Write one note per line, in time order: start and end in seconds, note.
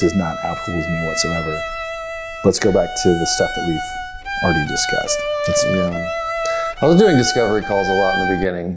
0.00 2.52 E5
2.57 4.24 F#5
4.24 4.66 G5
4.66 5.06 F#5
5.06 5.90 D5
5.91 6.76 E5
6.76 7.61 F#5
7.61 8.45 G5